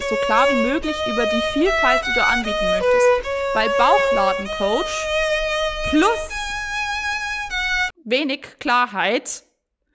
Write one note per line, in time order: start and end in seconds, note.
0.00 0.81 C#5
0.82 1.63 D#5
1.65 2.02 E5
2.02 2.43 F#5
2.43 2.80 D#5
2.80 3.20 B4
3.23 4.45 C#5
4.45 6.27 D#5
6.29 7.49 G#5
7.49 7.90 F#5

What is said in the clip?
so klar wie möglich über die Vielfalt, die du anbieten möchtest. Weil Bauchladencoach plus wenig Klarheit